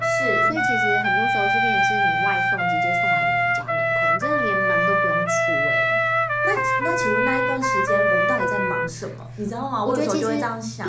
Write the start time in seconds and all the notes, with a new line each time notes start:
0.00 E5
0.55 F#5
1.04 G5
2.58 F5
3.67 E5
4.21 D5
5.26 E5
6.28 D5
6.55 C5
6.80 B4
7.61 C5
7.87 D5
8.38 B4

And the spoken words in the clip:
是，所以其实很多时候是变成是你外送直接送来你们家门口，你真的连门都不用出哎、欸。那那请问那一段时间我们到底在忙什么？你知道吗？我有时候就会这样想。